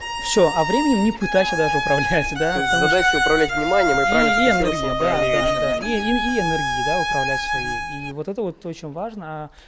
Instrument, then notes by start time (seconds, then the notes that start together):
violin
0.00 A#5
1.20 G#5
2.35 F#5
3.49 F5
4.64 D#5
5.81 G#5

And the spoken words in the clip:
все, а временем не пытайся даже управлять, да. То есть задача что... управлять вниманием и правильно и, и энергией, на да, да, да, и, и, и энергией, да, управлять своей. И вот это вот очень важно, а